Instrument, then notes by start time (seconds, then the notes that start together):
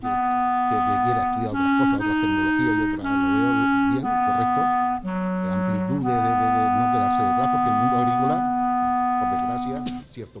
clarinet
0.02 B3
1.51 C#4
1.98 D#4
3.01 C#4
4.01 B3
5.01 F#3
6.01 B3